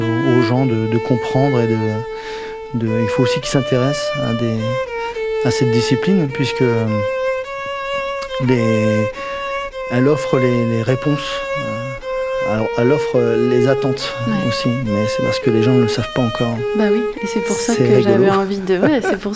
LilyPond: \new Staff \with { instrumentName = "violin" } { \time 4/4 \tempo 4 = 105 e'4 a'2.~ | a'4 b'4 d''2 | c''8 ais'8 a'2 ais'4 | c''4 cis''4. c''16 ais'16 c''4 |
cis''4 c''2 cis''4~ | cis''4 c''4 ais'4 gis'4~ | gis'8 cis''4. c''4 gis'4 | dis''4 gis'4 ais'4 gis'4 | }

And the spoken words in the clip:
aux gens de, de comprendre et de, de, il faut aussi qu'ils s'intéressent à des, à cette discipline, puisque euh, les, elle offre les, réponses. Euh, alors, elle offre les attentes aussi, mais c'est parce que les gens ne le savent pas encore. Bah oui, et c'est pour ça que j'avais envie de, ouais, c'est pour